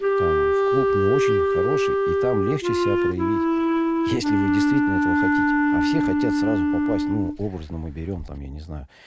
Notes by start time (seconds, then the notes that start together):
0.00 G4
2.61 F4
3.15 E4
4.20 D4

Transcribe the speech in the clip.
там в клуб не очень хороший, и там легче себя проявить если вы действительно этого хотите. А все хотят сразу попасть, ну, образно мы берем, там, я не знаю,